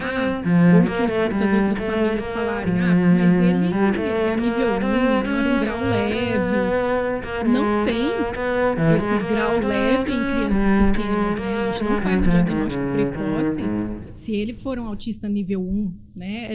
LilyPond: \new Staff \with { instrumentName = "cello" } { \time 4/4 \tempo 4 = 137 c'4 f4 ais8 a8 g4 | a4 ais4 f2~ | f8 g8 a4 ais4 c'4 | cis'4 ais4 b2~ |
b8 ais8 gis4 ais4 b4 | e8 gis8 ais4 c'4 cis'4 | g4 gis4 ais4 gis8 fis8 | f8 dis8 cis4 dis4 gis,4 | }